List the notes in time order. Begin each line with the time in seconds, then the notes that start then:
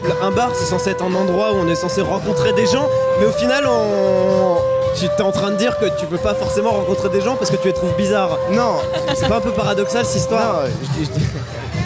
0.00 B4
1.11 C5
2.25 B4
2.79 C5
3.32 D5
3.88 C5
5.00 D5
6.13 C5